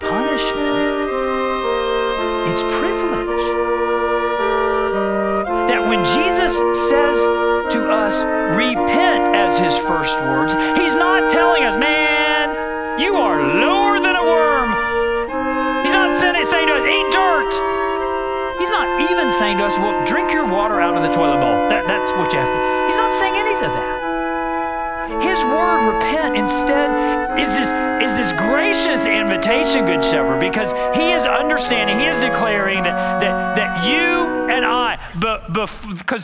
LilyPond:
<<
  \new Staff \with { instrumentName = "flute" } { \time 4/4 \tempo 4 = 55 dis''2. d''4~ | d''8 dis''8 f''4 d''4 dis''4 | f''4 g''2~ g''8 gis''8 | ais''2 gis''4 ais''4~ |
ais''4 a''2 f''4 | a''2 gis''4 a''4 | fis''2 e''2 | dis''4 cis''2 b'4 | }
  \new Staff \with { instrumentName = "oboe" } { \time 4/4 ais'4 c''2 ais'4~ | ais'4 c''4 ais'4. a'8 | ais'1~ | ais'4 d''4 c''4 ais'8 c''8 |
cis''8 c''2~ c''8 b'4~ | b'2. cis''4 | b'8 a'8 gis'2 fis'4~ | fis'4 gis'4 fis'2 | }
  \new Staff \with { instrumentName = "clarinet" } { \time 4/4 g'2 f'2 | g'4 f'2 dis'4 | f'4 dis'2. | f'4 ais'4 dis'8 f'8 g'4~ |
g'4 f'2. | fis'2 e'2 | d'4 dis'4 e'4 cis'4 | b4. ais16 gis16 ais4 dis'4 | }
  \new Staff \with { instrumentName = "bassoon" } { \time 4/4 dis'8 d'8 c'8 ais8 a4 ais4 | a8 g8 a4 ais4 c'4 | d'4 dis'4 dis4 dis'4 | d'4 ais4 c'8 d'8 dis'4 |
e'4 f'4 dis'4 d'4 | dis'2 e'4 a4 | b4 c'4 cis'4 ais4 | b4 e4 fis4 b,4 | }
>>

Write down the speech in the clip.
punishment, it's privilege. That when Jesus says to us, repent as his first words, he's not telling us, man, you are lower than a worm. He's not saying to us, eat dirt. He's not even saying to us, well, drink your water out of the toilet bowl. That, that's what you have to. He's not saying any of that. His word, repent, instead is this, is this gracious invitation, Good Shepherd, because he is understanding, he is declaring that, that, that you and I, because